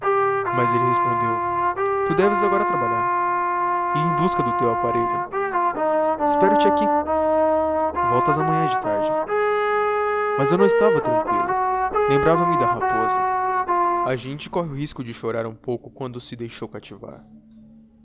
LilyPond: \new Staff \with { instrumentName = "trombone" } { \time 4/4 \tempo 4 = 136 g'4 f'2. | g'4 f'2.~ | f'1 | g'8 f'8 dis'4 d'2 |
dis'2 f'4 fis'4 | dis'4 gis'2. | ais'4 dis'8 f'8 fis'4 gis'4 | f'4 fis'2 f'4 | }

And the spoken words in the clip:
Mas ele respondeu: Tu deves agora trabalhar. Ir em busca do teu aparelho. Espero-te aqui. Voltas amanhã de tarde. Mas eu não estava tranquila. Lembrava-me da raposa. A gente corre o risco de chorar um pouco quando se deixou cativar.